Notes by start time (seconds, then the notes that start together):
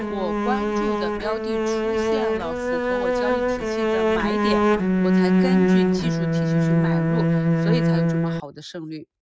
0.00 G#3
1.21 A3
2.41 B3
3.60 A3
4.21 G#3
4.78 F#3
6.02 E3